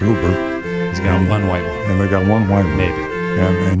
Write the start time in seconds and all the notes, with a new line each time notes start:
0.00 C4 E4 G4 C5
0.60 F3 F4 A4
0.93 G3 A#4
1.23 A3 C5
1.85 A#3 D5
2.19 G4 A#4
2.34 G#4
2.50 D#3 G4 C5
3.08 F3 F4 A4
3.47 D#4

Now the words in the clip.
Uber, He's got And you- one white one. and they got one white one. Maybe. And and